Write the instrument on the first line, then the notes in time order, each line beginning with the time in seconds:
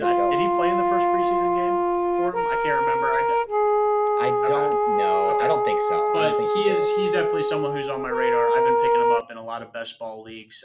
saxophone
0.00 F4
2.32 A#4
3.46 G#4
8.09 A#4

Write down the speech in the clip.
good go. Did he play in the first preseason game for him? I can't remember. I, I don't okay. know. Okay. I don't think so. But think he, he is he's definitely someone who's on my radar. I've been picking him up in a lot of best ball leagues.